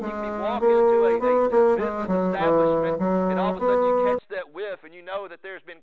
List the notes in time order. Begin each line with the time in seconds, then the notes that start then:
0.00 G#3
0.59 A#3
1.19 B3
1.51 A#3
1.77 G#3
2.07 F#3
2.38 E3
2.98 F#3
3.58 B3